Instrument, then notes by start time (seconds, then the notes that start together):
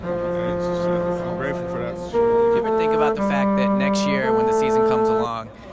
bassoon
0.02 F3
2.11 A#3
2.62 A3
3.16 G3
4.21 A3